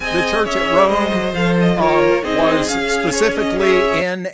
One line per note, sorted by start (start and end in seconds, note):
0.00 0.44 C4
0.00 1.34 G#4
0.00 0.44 D#5
0.00 0.45 G#5
0.44 0.89 C#4
0.44 0.88 C#5
0.44 0.88 E5
0.88 1.11 G#3
0.88 1.77 C5
0.88 1.33 D#5
1.13 1.33 F#3
1.33 1.78 F3
1.33 1.79 A4
1.33 1.57 F5
1.60 1.80 D#5
1.79 2.23 A#3
1.79 2.22 F4
1.79 2.23 A#4
1.79 2.24 C#5
2.22 2.68 C4
2.22 2.67 D#4
2.22 3.57 G#4
2.22 2.67 D#5
2.67 3.54 C#4
2.67 4.02 C#4
2.67 3.12 F5
3.13 3.36 C#5
3.36 3.58 D#5
3.54 3.98 G#4
3.54 4.02 C#5
3.54 4.02 E5